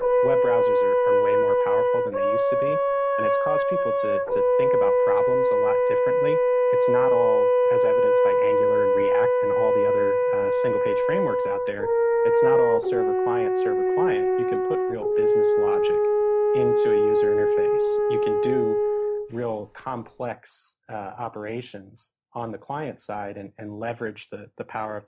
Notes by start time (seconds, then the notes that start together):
0.00 B4
2.12 C#5
4.28 B4
11.79 A#4
12.83 F#4
15.00 G#4